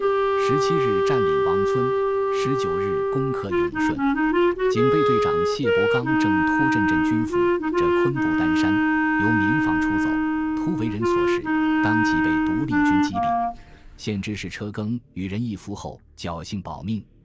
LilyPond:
\new Staff \with { instrumentName = "clarinet" } { \time 4/4 \tempo 4 = 142 g'1~ | g'1~ | g'16 f'8 dis'8 cis'8 dis'8 f'8 fis'8 gis'8.~ | gis'4~ gis'16 ais'4 dis'4.~ dis'16~ |
dis'4~ dis'16 f'8. dis'16 f'4 dis'8.~ | dis'1~ | dis'2 f'4 dis'4~ | dis'2 d'4 ais4 | }